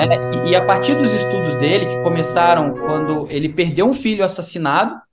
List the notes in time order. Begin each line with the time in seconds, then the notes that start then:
0.00 B2 B3 F#4 D#5
2.31 B3
2.74 A#3 C#4 C#5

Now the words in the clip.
né? e, e, a partir dos estudos dele, que começaram quando ele perdeu um filho assassinado,